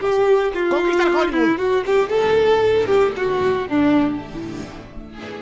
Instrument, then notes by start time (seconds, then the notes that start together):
violin
0.00 G4
0.54 F4
1.32 E4
1.58 F#4
1.86 G4
2.09 A4
2.86 G4
3.16 F#4
3.68 D4